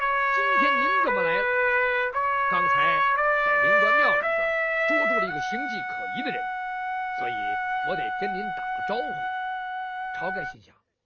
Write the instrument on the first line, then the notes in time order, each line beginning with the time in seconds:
trumpet
0.00 C#5
1.07 B4
2.13 C#5
3.16 D5
4.22 E5
5.27 F#5